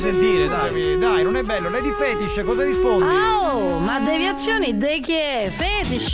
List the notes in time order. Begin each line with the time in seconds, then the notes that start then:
0.00 F#4
0.48 G#4
0.70 F#4
1.46 G#4
2.43 F#4
3.41 C#4